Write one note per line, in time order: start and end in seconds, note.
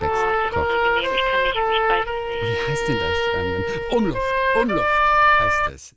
0.00 0.52 A4
0.52 1.03 A#4
1.03 1.54 C5
1.54 2.05 A4
2.05 4.12 A#4
4.14 4.66 C5
4.68 5.70 D5